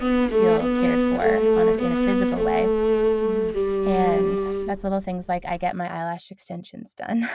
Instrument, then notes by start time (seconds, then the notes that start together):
viola
0.00 B3
0.30 A3
0.60 B3
1.21 A3
1.79 B3
2.37 A3
3.54 G3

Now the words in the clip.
feel cared for on a, in a physical way. Mm-hmm. And that's little things like I get my eyelash extensions done.